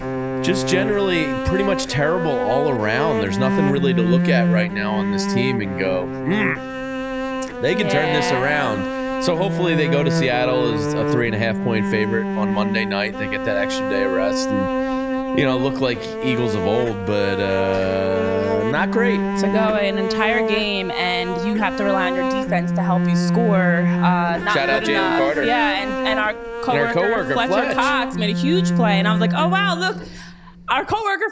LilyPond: \new Staff \with { instrumentName = "cello" } { \time 4/4 \tempo 4 = 64 c4 c'4 b4 a8 g8 | f4 g4 c4 c'4 | b4 c'4 e4 d4 | g2 c'2~ |
c'4 a4 ais4 a4 | g4 a4 ais4 c'4 | f2 f'8 e'8 d'8 c'8 | ais4 c'4 f2 | }